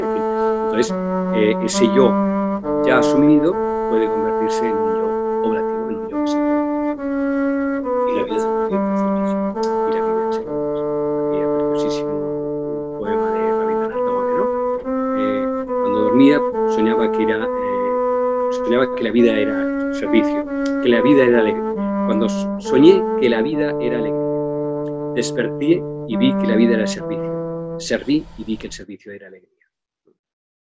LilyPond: \new Staff \with { instrumentName = "bassoon" } { \time 4/4 \tempo 4 = 69 a4 fis4 g4 d4 | a2. d'4 | cis'4 b8 a8 g4 a4 | d2. a4 |
b4 c'4 b4 a4 | b2 cis'4 d'8 cis'8 | b8 a8 g4 a4 d4~ | d2 g4 e4 | }